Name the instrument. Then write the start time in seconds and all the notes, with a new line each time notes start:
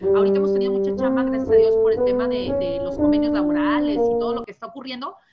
tuba
0.01 G3
0.97 C4
1.47 A3
1.96 B3
2.47 C#4
2.98 D4
3.95 A#3